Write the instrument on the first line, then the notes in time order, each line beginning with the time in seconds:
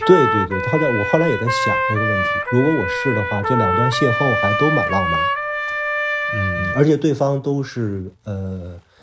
trumpet
0.00 A4
0.50 B4
1.46 C5
1.95 D5
2.45 B4
3.43 A4
3.91 D5
4.89 C#5
5.35 D5